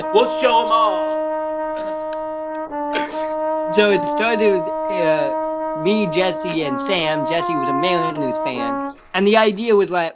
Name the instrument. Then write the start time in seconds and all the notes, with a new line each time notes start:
trombone
0.00 D#4
2.69 D4
3.11 D#4
3.88 D4
4.25 D#4
6.59 C#4
6.98 D#4
7.37 F4
8.15 D#4
8.55 C#4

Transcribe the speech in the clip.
we'll show them all. So it started with uh, me, Jesse, and Sam. Jesse was a Mariners fan, and the idea was like